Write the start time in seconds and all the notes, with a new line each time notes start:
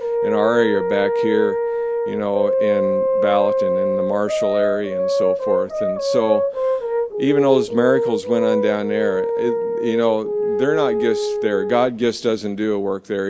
0.00 A#4
2.32 C5
4.25 D#5
4.83 C#5
5.38 C5
5.69 D#5
5.95 C#5
6.53 C5
6.80 A#4
7.10 G#4
7.68 A#4
8.23 B4
8.79 A#4
10.20 G#4